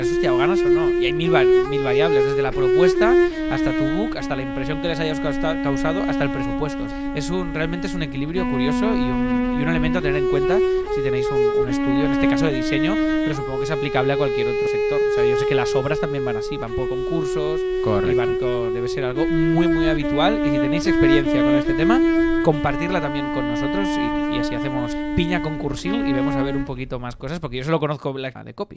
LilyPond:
\new Staff \with { instrumentName = "viola" } { \time 4/4 \tempo 4 = 72 f'4. fis'8 gis'4 fis'8 f'8 | dis'4 cis'2.~ | cis'2 b2 | fis'4 gis'4 cis'4 dis'4 |
gis'1 | fis'2. e'4 | d'4 e'8 d'8 e'4 d'4~ | d'2. cis'4 | }